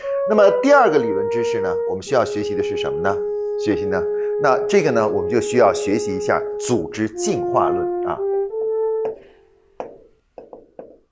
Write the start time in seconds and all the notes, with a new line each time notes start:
0.00 C#5
0.34 B4
0.66 A#4
2.06 G#4
7.13 F4
8.15 G4
8.49 A4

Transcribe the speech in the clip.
那么第二个理论知识呢，我们需要学习的是什么呢？学习呢？那这个呢，我们就需要学习一下组织进化论啊。